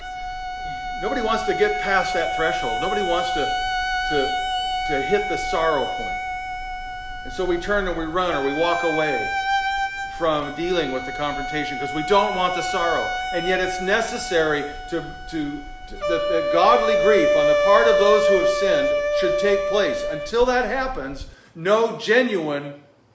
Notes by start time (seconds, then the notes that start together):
0.00 F#5
8.27 G5
10.42 F#5
16.01 D5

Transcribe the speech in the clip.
Nobody wants to get past that threshold. Nobody wants to, to, to hit the sorrow point. And so we turn and we run or we walk away from dealing with the confrontation because we don't want the sorrow. And yet it's necessary to, to, to that, that godly grief on the part of those who have sinned should take place. Until that happens, no genuine